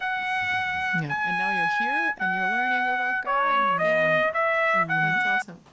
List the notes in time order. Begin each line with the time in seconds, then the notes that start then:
0.00 F#5
1.08 G#5
2.18 F#5
3.25 C#5
3.78 D#5
4.33 E5
4.88 F#5